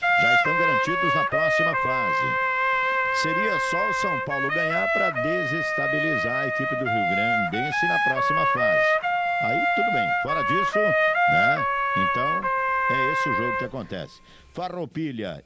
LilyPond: \new Staff \with { instrumentName = "trumpet" } { \time 4/4 \tempo 4 = 140 f''4 c''4 cis''4 dis''4 | c''1~ | c''2 cis''8 dis''8 e''4 | dis''1 |
f''4. fis''8 gis''4 cis''4 | dis''4 f''2. | cis''4 dis''4 f''4 cis''4~ | cis''4 c''2. | }